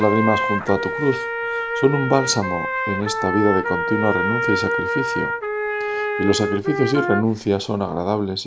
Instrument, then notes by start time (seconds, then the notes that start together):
trumpet
0.00 C5
0.66 A#4
2.41 C5
3.05 A4
3.64 A#4
5.41 G#4
6.64 G4
6.94 F4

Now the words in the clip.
lágrimas junto a tu cruz son un bálsamo en esta vida de continua renuncia y sacrificio. Y los sacrificios y renuncias son agradables